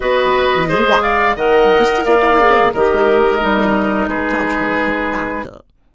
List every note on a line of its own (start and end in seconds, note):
0.00 0.69 B3
0.00 0.67 F#4
0.00 0.68 B4
0.00 1.01 D#5
0.67 1.36 G#3
0.67 1.35 G#4
0.67 1.02 C5
1.01 1.36 D5
1.01 1.35 F5
1.36 2.04 D#3
1.36 2.38 A#4
1.36 2.04 D#5
1.36 2.04 F#5
2.04 2.73 A#3
2.04 2.72 D5
2.04 2.72 F5
2.38 2.72 G#4
2.72 3.43 D#3
2.72 3.39 G4
2.72 4.08 A#4
2.72 4.09 D#5
3.39 4.07 G3
3.39 5.44 D#4
4.07 5.44 G#3
4.07 5.45 G#4
4.07 5.45 B4